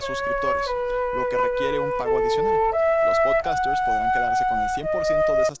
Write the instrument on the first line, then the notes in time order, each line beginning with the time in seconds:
flute
0.00 C#5
0.66 B4
2.04 A4
2.72 E5
3.42 F#5
4.81 D#5